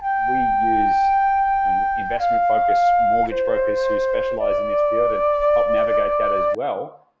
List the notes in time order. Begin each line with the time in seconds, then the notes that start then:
0.00 G5
2.18 F5
3.30 C5
4.38 D5